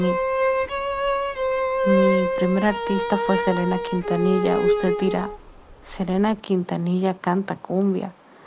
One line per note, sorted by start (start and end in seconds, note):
0.00 0.67 C5
0.68 1.35 C#5
1.35 2.67 C5
2.67 4.01 A#4
4.01 5.36 G#4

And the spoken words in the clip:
mí. Mi primer artista fue Selena Quintanilla. Usted dirá, Selena Quintanilla canta cumbia.